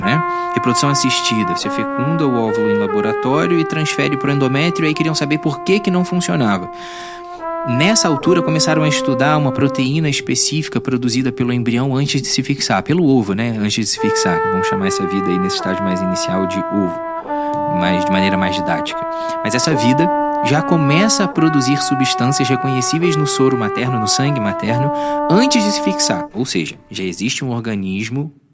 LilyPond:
\new Staff \with { instrumentName = "trombone" } { \time 4/4 \tempo 4 = 73 f'2 cis'4 ais'8 gis'8 | g'2 f'2~ | f'4 e'4 c'2 | g'1~ |
g'4 a'4 g'4 e'4~ | e'4 d'2 e'4 | d'4 cis'4 fis'2 | g'4 fis'8 e'8 d'2 | }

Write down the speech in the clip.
né? Reprodução assistida. Você fecunda o óvulo em laboratório e transfere para o endométrio, e aí queriam saber por que, que não funcionava. Nessa altura começaram a estudar uma proteína específica produzida pelo embrião antes de se fixar, pelo ovo, né? Antes de se fixar. Vamos chamar essa vida aí nesse estágio mais inicial de ovo, mas de maneira mais didática. Mas essa vida já começa a produzir substâncias reconhecíveis no soro materno, no sangue materno, antes de se fixar. Ou seja, já existe um organismo